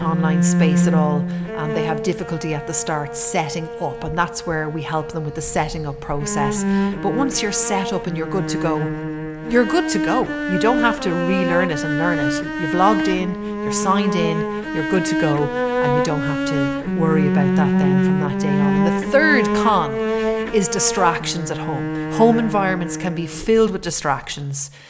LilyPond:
\new Staff \with { instrumentName = "cello" } { \time 4/4 \tempo 4 = 82 f2 a4 ais4~ | ais1~ | ais8 gis8 g8 dis8 ais4 dis4~ | dis4 dis'4 d'4 c'4 |
d'4 dis'4 gis2 | dis'4 b4 cis'4 fis4~ | fis4 g4 gis4 a4 | ais4 dis2. | }